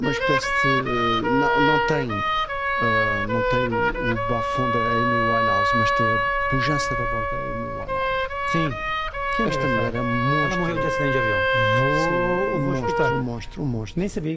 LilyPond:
\new Staff \with { instrumentName = "oboe" } { \time 4/4 \tempo 4 = 145 ais'8 c''8 cis''4 dis''4 ais'4~ | ais'4 dis''4 cis''2 | b'4 ais'8 b'8 cis''2~ | cis''1~ |
cis''2. c''4 | cis''4 dis''4 cis''4 c''4 | cis''2 c''2~ | c''2. ais'4 | }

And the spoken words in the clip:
uma espécie de. eh, Não, não tem, eh, não tem o, o bafão da Amy Winehouse, mas tem a pujança da voz da Amy Winehouse. Sim. Que Esta mulher é um monstro. Ela morreu de acidente de avião. Vou, Sim, vou um escutar. monstro, um monstro, um monstro. Nem sabia